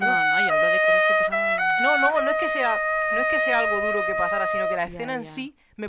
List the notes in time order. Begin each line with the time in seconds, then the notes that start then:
0.00 F#5
0.49 D#5
1.31 E5
1.58 F#5
2.15 D#5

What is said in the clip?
No, no, yo hablo de cosas que pasan... No, no, no es que sea no es que sea algo duro que pasara, sino que la escena en sí me